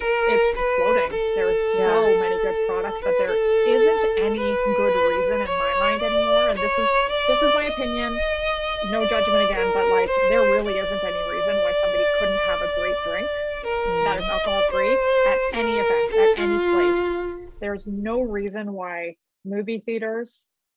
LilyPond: \new Staff \with { instrumentName = "violin" } { \time 4/4 \tempo 4 = 110 ais'4 b'4 a'2~ | a'4. b'8 a'2 | b'2 cis''4 d''4 | cis''4 d''4 dis''2~ |
dis''8 d''4 ais'4 c''4 d''8~ | d''1~ | d''4 ais'4 dis''8 d''8 c''4~ | c''8 ais'4 a'8 f'2 | }